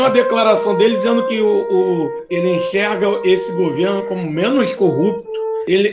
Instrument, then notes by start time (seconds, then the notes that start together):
horn
0.00 C5
0.45 A#4
0.89 C5
1.34 A#4
2.29 C5
2.73 A#4
4.34 C5
4.76 A#4
5.24 A4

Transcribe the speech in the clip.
uma declaração dele dizendo que o, o ele enxerga esse governo como menos corrupto. Ele,